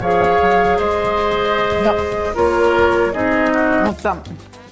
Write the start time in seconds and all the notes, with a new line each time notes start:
0.00 F3 G#4 C#5 F5
0.41 F#3
0.77 G#3 C5 D#5
2.34 A#3 F4 A#4 C#5
3.12 C4 D#4 G#4 D#5
3.53 F#4